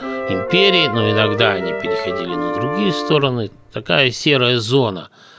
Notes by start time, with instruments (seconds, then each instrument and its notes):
0.00 tuba C4, trombone G4, horn C5, trumpet E5
0.26 tuba A#3
0.47 tuba A3, trombone F4, trumpet F5
0.91 tuba A#3, horn A#4, trumpet D5
1.13 tuba A3
1.36 tuba G3, trombone G4, trumpet E5
1.59 trombone A#4, horn D5
1.83 tuba A3, trombone A4, horn C#5
2.09 trombone G4
2.27 tuba D4, trombone F4, horn A4, trumpet D5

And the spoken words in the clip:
империй, но иногда они переходили на другие стороны. Такая серая зона.